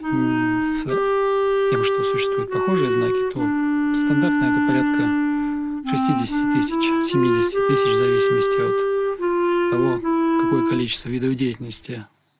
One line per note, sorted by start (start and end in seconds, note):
0.00 0.83 D#4
0.86 2.47 G4
2.47 3.31 F#4
3.35 5.83 D4
5.83 6.24 C4
6.28 6.67 D4
6.67 7.08 E4
7.08 7.50 F4
7.51 9.18 G4
9.18 10.00 F4
10.00 10.84 E4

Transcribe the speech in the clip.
с тем, что существуют похожие знаки, то стандартно это порядка 60 тысяч, 70 тысяч в зависимости от того, какое количество видов деятельности